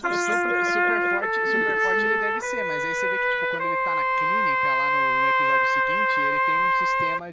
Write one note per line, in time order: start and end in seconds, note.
0.03 1.21 F4
1.21 2.41 A4
2.41 3.59 B4
3.59 7.19 C5